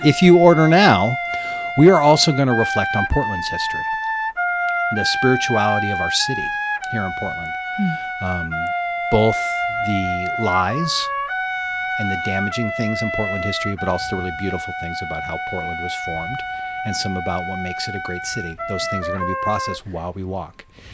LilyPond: \new Staff \with { instrumentName = "trumpet" } { \time 4/4 \tempo 4 = 97 f''1 | g''4 a''2 f''4 | g''2 gis''4 fis''4~ | fis''4.~ fis''16 f''2~ f''16~ |
f''4~ f''16 cis''4 fis''4.~ fis''16~ | fis''16 e''2 fis''4.~ fis''16~ | fis''1~ | fis''2 e''8. d''16 c''4 | }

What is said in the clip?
If you order now, we are also going to reflect on Portland's history, the spirituality of our city here in Portland. Um, both the lies and the damaging things in Portland history, but also the really beautiful things about how Portland was formed and some about what makes it a great city. Those things are going to be processed while we walk.